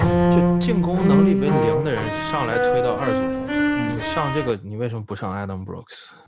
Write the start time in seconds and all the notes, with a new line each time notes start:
0.00 F3
1.00 G3
1.49 D#3
2.02 D#4
2.50 B3
2.99 C4
3.47 D4
3.99 D#4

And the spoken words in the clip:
就进攻能力为零的人上来推到二组中锋，你上这个，你为什么不上 Adam Brooks？